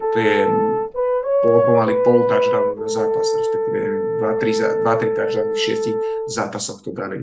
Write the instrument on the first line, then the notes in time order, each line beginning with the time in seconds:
horn
0.00 A4
0.94 B4
1.23 C#5
1.84 B4
2.77 A4